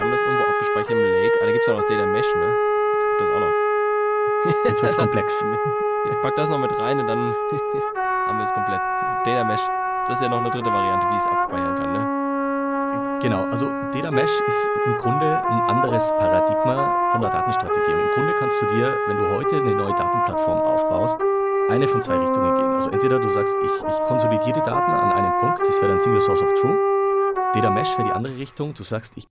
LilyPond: \new Staff \with { instrumentName = "trombone" } { \time 4/4 \tempo 4 = 68 gis'4 ais'4 gis'2~ | gis'1~ | gis'4 fis'2. | f'4 cis'2. |
gis'4 fis'8 f'8 dis'4 f'8 fis'8 | gis'2 g'8 f'8 dis'4 | g'4 c'4 g'4 dis'4 | f'4 g'2 fis'4 | }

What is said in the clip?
haben das irgendwo abgespeichert im Lake. Ah, da gibt es auch noch Data Mesh, ne? Jetzt gibt das auch noch. Jetzt wird's komplex. Jetzt pack das noch mit rein und dann haben wir es komplett. Data Mesh, das ist ja noch eine dritte Variante, wie ich es abspeichern kann, ne? Genau, also Data Mesh ist im Grunde ein anderes Paradigma von der Datenstrategie. Und im Grunde kannst du dir, wenn du heute eine neue Datenplattform aufbaust, eine von zwei Richtungen gehen. Also entweder du sagst, ich, ich konsolidiere die Daten an einem Punkt, das wäre dann Single Source of Truth. Data Mesh wäre die andere Richtung, du sagst, ich